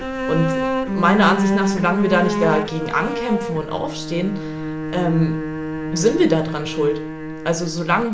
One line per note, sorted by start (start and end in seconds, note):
0.00 0.87 C4
0.87 1.76 G3
1.79 2.66 G#3
2.66 3.55 A#3
3.57 8.02 D#3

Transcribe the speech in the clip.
Und meiner Ansicht nach, solange wir da nicht dagegen ankämpfen und aufstehen, ähm, sind wir daran schuld. Also solange